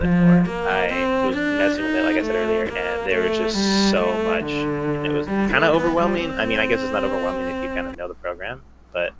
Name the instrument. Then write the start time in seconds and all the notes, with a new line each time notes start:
cello
0.01 F3
0.45 A#3
0.89 C4
1.33 D4
1.76 D#4
2.21 A3
2.69 A#3
3.10 A3
3.54 G3
3.97 A3
4.40 D3
5.27 G3
5.52 A3
5.75 B3
5.99 G3
6.18 C4